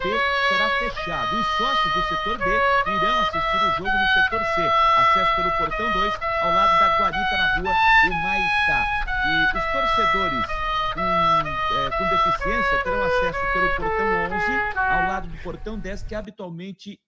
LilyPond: \new Staff \with { instrumentName = "oboe" } { \time 4/4 \tempo 4 = 126 cis''2 dis''2~ | dis''4 cis''4 dis''4 e''4 | fis''4 e''2. | dis''4 e''2 fis''4 |
a''4 gis''2 fis''4 | e''2 dis''4 e''4 | dis''4 e''4 cis''4 b'4 | cis''4 a'4 gis'4 fis'4 | }